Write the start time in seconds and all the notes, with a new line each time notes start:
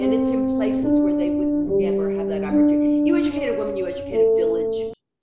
0.00 C4
0.83 D4
1.67 G3
2.50 D4
3.30 C#4
4.12 A3